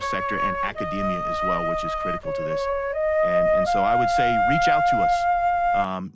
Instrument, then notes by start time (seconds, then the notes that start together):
flute
0.00 C#5
0.74 D#5
2.23 C#5
2.93 D#5
3.65 F5